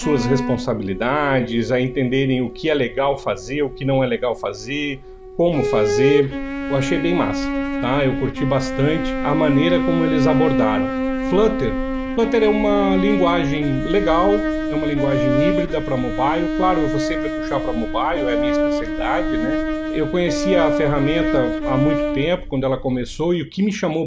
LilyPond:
\new Staff \with { instrumentName = "viola" } { \time 4/4 \tempo 4 = 86 b4 fis'2.~ | fis'1 | gis'4 cis'2. | c'1~ |
c'4. cis'2 dis'8~ | dis'4. d'4 dis'4.~ | dis'2 d'4 dis'4~ | dis'4 d'4 dis'4 d'4 | }